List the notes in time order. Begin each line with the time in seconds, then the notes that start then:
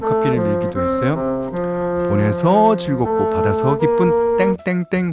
0.00 A3
0.35 F3
0.73 C4
1.13 C3
1.52 F3
3.03 A3
3.78 A#3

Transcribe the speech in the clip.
카피를 밀기도 했어요. 보내서 즐겁고 받아서 기쁜 땡땡땡